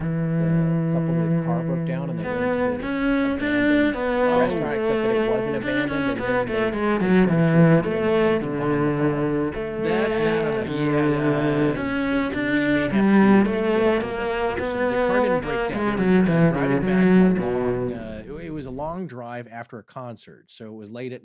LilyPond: \new Staff \with { instrumentName = "cello" } { \time 4/4 \tempo 4 = 107 e1 | b4 cis'4 d'4 b4 | a2 d'8 cis'8 b8 a8 | gis8 fis8 e4 a4 d4~ |
d4 a2 d4~ | d4 cis'4 d'4 g4 | a4 ais4 b4. ais8 | gis8 fis8 e8 cis8 fis4 b,4 | }